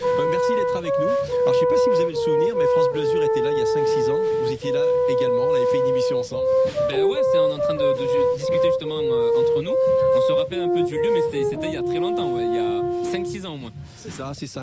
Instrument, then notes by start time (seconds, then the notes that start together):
horn
0.01 B4
0.83 C#5
1.28 B4
2.12 A#4
2.53 B4
2.91 A4
4.62 B4
6.30 C5
6.74 D5
6.92 G4
7.13 C5
7.57 D5
7.76 C5
7.97 B4
8.40 C5
8.82 A#4
9.64 C5
10.50 F4
10.91 A#4
11.32 G#4
11.54 D#4
11.74 F4